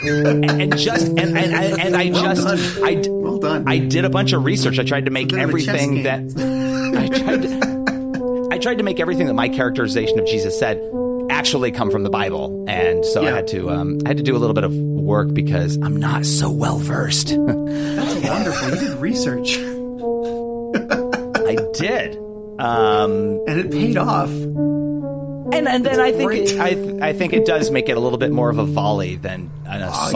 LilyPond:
\new Staff \with { instrumentName = "tuba" } { \time 4/4 \tempo 4 = 66 d4 e4 f4 g4 | c2. c'4~ | c'4 b4 c'4 a4 | b4 g4 a4 d4~ |
d2. d'4 | cis'4 b4 ais4 b8 a8 | gis4 a4 d4 d'8 cis'8 | b8 a8 g4 a4 d4 | }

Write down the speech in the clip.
and just and and, and, and I Well just done. I well done. I did a bunch of research. I tried to make bit of a chess everything that I tried. To, I tried to make everything that my characterization of Jesus said actually come from the Bible, and so I had to um, I had to do a little bit of work because I'm not so well versed. That's wonderful. You did research, I did, um, and it paid off. and and then That's I think great. it, I I think it does make it a little bit more of a volley than an assault.